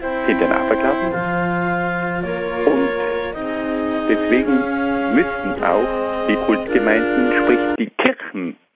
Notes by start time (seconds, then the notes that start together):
0.00 C4 E4 C5 G5
1.11 F3 F4 F5
2.22 A#3 A#4 C#5
3.33 C4 D#4 G#4 D#5
4.44 C#4 F5
5.58 G#3 C4 D#5
6.66 D4 F4 A#4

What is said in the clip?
sind ein Aberglauben und deswegen müssen auch die Kultgemeinden, sprich die Kirchen